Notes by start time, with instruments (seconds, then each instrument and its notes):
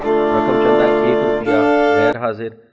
0.00 bassoon D3, trombone A3, violin F4, clarinet D5
1.44 bassoon D4, trombone D4, violin A4, clarinet F5